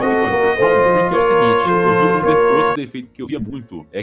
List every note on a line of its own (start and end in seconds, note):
0.00 0.28 C4
0.00 0.57 F#4
0.00 0.30 A4
0.00 1.11 D#5
0.30 0.56 A#3
0.30 0.55 A#4
0.55 0.84 A3
0.55 2.76 F4
0.55 1.10 C5
0.84 1.11 F3
1.11 1.63 A#3
1.11 1.66 A#4
1.11 1.67 C#5
1.63 2.18 F3
1.63 2.21 A4
1.63 2.22 C5
2.21 2.76 A#3
2.21 2.76 A#4
2.21 2.76 C#5